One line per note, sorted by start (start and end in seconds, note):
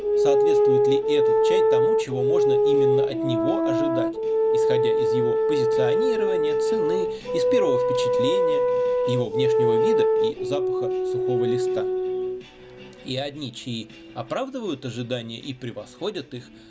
0.00 1.02 G#4
1.02 2.05 A4
2.08 3.09 G#4
3.09 4.13 E4
4.13 7.24 A4
7.24 9.30 B4
9.30 10.33 A4
10.36 12.43 F#4